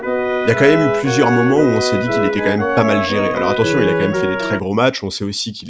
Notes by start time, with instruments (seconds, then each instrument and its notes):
0.00 tuba B3, horn F#4, trumpet B4, clarinet D#5
0.52 tuba G#3, horn G#4, clarinet E5
1.04 tuba A#3, horn F#4, trumpet C#5, clarinet F#5
1.55 tuba B3, trumpet B4, clarinet D#5
2.05 tuba G#3, horn E4, clarinet E5
2.31 horn D#4, clarinet G#5
2.56 tuba A#3, horn C#4, trumpet C#5, clarinet F#5
2.82 clarinet E5
3.06 tuba B3, horn D#4, clarinet D#5
3.33 horn F#4, trumpet B4
3.58 tuba E3, horn G#4, clarinet C#5
4.11 tuba F#3, horn F#4, trumpet A#4
4.38 horn E4